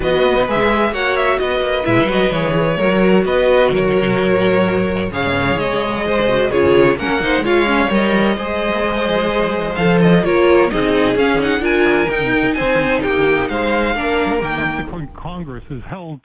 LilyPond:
<<
  \new Staff \with { instrumentName = "violin" } { \time 4/4 \tempo 4 = 129 dis''4 e''4 fis''8 e''8 dis''4 | e''8 dis''8 cis''2 dis''4 | cis''2. f''4 | dis''2 cis''4 fis''4 |
f''4 dis''2.~ | dis''4 f''8 dis''8 cis''4 dis''4 | f''8 fis''8 gis''4 g''4 gis''4 | g''4 f''2 g''4 | }
  \new Staff \with { instrumentName = "violin" } { \time 4/4 b'2 cis''4 b'4~ | b'2 ais'4 b'4 | ais'2. cis''4~ | cis''4 c''4 gis'4 ais'8 c''8 |
cis''2 c''2~ | c''2 ais'4 gis'4~ | gis'4 ais'2 c''4 | g'4 c''4 ais'2 | }
  \new Staff \with { instrumentName = "viola" } { \time 4/4 fis'4 gis'4 fis'2 | e'8 fis'8 gis'4 fis'2~ | fis'2. gis'4~ | gis'4. fis'8 f'4 cis'8 dis'8 |
f'8 cis'8 ais'4 gis'2~ | gis'4 a'4 f'4 dis'4 | cis'8 dis'8 f'4 dis'2~ | dis'2 d'4 ais4 | }
  \new Staff \with { instrumentName = "cello" } { \time 4/4 b4 gis4 ais4 b8 ais8 | gis8 fis8 e4 fis4 b4 | fis2. cis4 | gis2 cis4 ais4 |
gis4 g4 gis2~ | gis4 f4 ais4 c'4 | cis'4 d'4 dis'4 c'4 | ais4 gis4 ais4 dis4 | }
>>